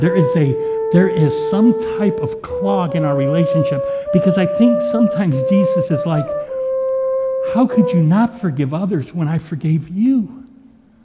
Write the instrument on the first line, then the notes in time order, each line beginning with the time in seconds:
horn
0.00 B4
0.41 A4
2.47 B4
2.85 C#5
4.05 D5
5.30 C5
5.89 D5
6.10 E5
6.27 D5
6.48 C5
7.68 B4